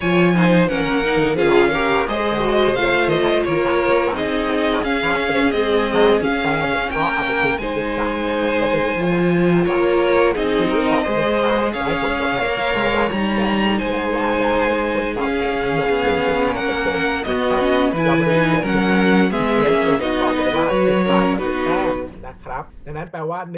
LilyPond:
<<
  \new Staff \with { instrumentName = "violin" } { \time 4/4 \tempo 4 = 87 gis''4 fis''4 f''4 dis''4 | f''8 dis''8 cis''4 dis''4 f''4 | dis''4 f''4 g''4 gis''4~ | gis''2 cis''4 dis''4~ |
dis''4 f''2 ais''4 | gis''2 f''2 | fis''4 dis''4 gis''4 fis''4 | e''4 dis''4 cis''4 b'4 | }
  \new Staff \with { instrumentName = "violin" } { \time 4/4 cis''8 c''8 ais'4 gis'8 ais'8 c''4~ | c''4 ais'4 gis'2~ | gis'2 ais'4 c''4~ | c''2 ais'4 gis'8 ais'8 |
c''4 cis''2. | c''2 gis'2 | ais'4 fis'4 b'4 ais'4 | gis'4 fis'8 b'4 ais'8 fis'4 | }
  \new Staff \with { instrumentName = "viola" } { \time 4/4 f'8 dis'8 cis'8 dis'8 f'8 g'8 gis'8 fis'8 | f'2 dis'4 cis'4 | gis4 cis'2 dis'4~ | dis'4 f'2 dis'4 |
gis'2 ais'4 dis'4~ | dis'2 cis'2~ | cis'4 b8 cis'8 e'8 dis'8 cis'4 | b8 cis'8 dis'8. e'16 fis'8 cis'8 dis'4 | }
  \new Staff \with { instrumentName = "cello" } { \time 4/4 f4 ais4 cis'4 gis4 | a4 ais4 c'4 cis'4 | c'4 cis'4 ais4 gis4~ | gis4 f4 ais4 c'4 |
gis4 cis'4 ais8 gis8 g4 | gis2 cis'4 b4 | ais4 b4 e4 fis4 | gis8 ais8 b4 fis4 b4 | }
>>